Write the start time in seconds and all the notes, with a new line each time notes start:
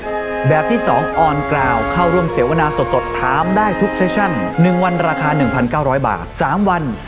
0.00 C4 G#4 D#5 G#5
1.12 C#4 C#5 F5
2.25 A#3 F4 A#4 C#5
3.38 C4 D#4 G#4 D#5
4.52 C#4 F5
5.08 C4